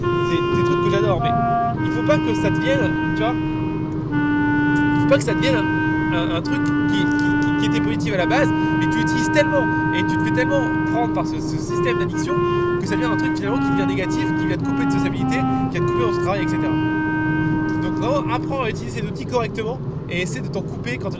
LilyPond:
\new Staff \with { instrumentName = "clarinet" } { \time 4/4 \tempo 4 = 103 f'2 ais4 dis'4~ | dis'2. d'4~ | d'4 dis'2 d'4~ | d'2 dis'2~ |
dis'1 | f'8. dis'16 f'4 dis'4 cis'4 | dis'4 cis'4 c'4 f'4 | dis'1 | }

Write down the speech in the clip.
c'est des trucs que j'adore, mais il faut pas que ça devienne, tu vois, il faut pas que ça devienne un, truc qui, était positif à la base, mais tu l'utilises tellement et tu te fais tellement prendre par ce, ce système d'addiction que ça devient un truc finalement qui devient négatif, qui vient te couper de sociabilité, qui va te couper dans ton travail, etc. Donc vraiment apprends à utiliser ces outils correctement et essaie de t'en couper quand, tu